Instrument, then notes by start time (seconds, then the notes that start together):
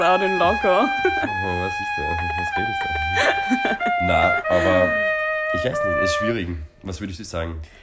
trumpet
0.00 G#5
0.61 G5
1.25 G#5
2.51 G5
3.79 F5
4.43 D#5
5.72 D5